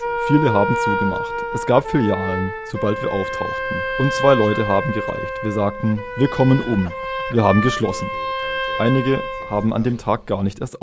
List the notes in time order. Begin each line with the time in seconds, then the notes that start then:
0.00 A#4
1.83 A4
2.74 C5
5.95 B4
6.89 C5
7.36 D5
7.83 C5